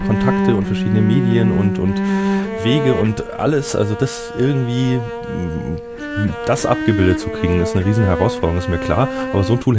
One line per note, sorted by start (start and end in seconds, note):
0.00 0.61 G3
0.63 1.84 F#3
1.84 2.44 G3
2.44 3.05 A3
3.06 5.97 A#3
5.97 6.28 D4
6.28 6.58 A#3
6.61 7.19 D#4
7.19 7.81 A3
7.82 8.42 B3
8.42 9.63 C4